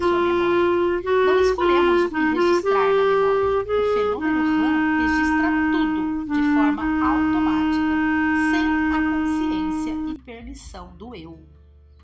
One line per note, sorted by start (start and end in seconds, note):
0.00 1.03 F4
1.03 1.55 F#4
1.57 2.09 F4
2.10 2.34 D#4
2.34 2.60 F4
2.63 3.65 G4
3.65 4.17 G#4
4.17 6.26 D#4
6.26 6.76 D4
6.76 10.15 D#4